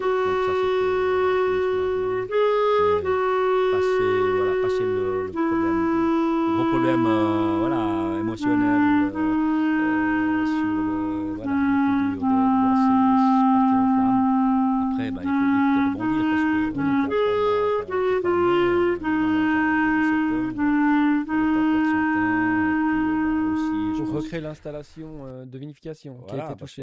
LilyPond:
\new Staff \with { instrumentName = "clarinet" } { \time 4/4 \tempo 4 = 79 fis'2. gis'4 | fis'2. e'4~ | e'2. d'4 | dis'2. cis'4 |
c'1 | cis'4 dis'4 cis'8 gis'4 fis'8 | f'4 dis'2 d'4 | dis'1 | }